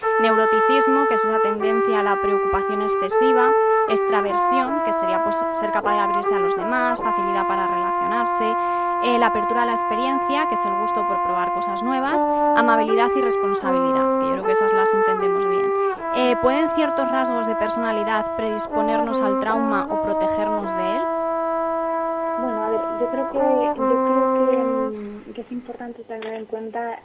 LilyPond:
\new Staff \with { instrumentName = "trombone" } { \time 4/4 \tempo 4 = 77 a'2 g'2 | a'4 g'8 f'8 e'4. f'8 | g'8 e'8 f'2.~ | f'2.~ f'8 d'8~ |
d'8 g'4 c'4 a'4 g'8~ | g'8 e'2.~ e'8 | d'8 c'8 cis'8 dis'4 e'4.~ | e'2 d'8 c'4. | }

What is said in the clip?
neuroticismo, que es esa tendencia a la preocupación excesiva, extraversión, que sería pues ser capaz de abrirse a los demás, facilidad para relacionarse, eh, la apertura a la experiencia, que es el gusto por probar cosas nuevas, amabilidad y responsabilidad, que yo creo que esas las entendemos bien. Eh, ¿Pueden ciertos rasgos de personalidad predisponernos al trauma o protegernos de él? Bueno, a ver, yo creo que yo creo que, mm, es importante tener en cuenta